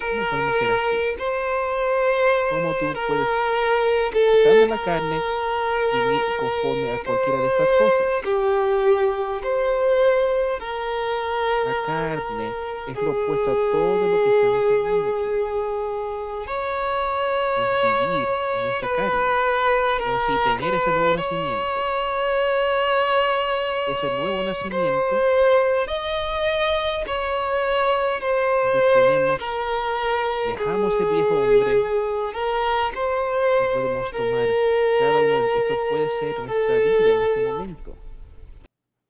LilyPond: \new Staff \with { instrumentName = "violin" } { \time 4/4 \tempo 4 = 51 ais'4 c''4. ais'4 a'8 | ais'2 c''4 g'4 | c''4 ais'2 gis'4~ | gis'2 cis''2 |
b'4 ais'8 b'8 cis''2~ | cis''4 c''4 dis''4 cis''4 | c''4 ais'4 gis'4. ais'8 | c''4 ais'2 a'4 | }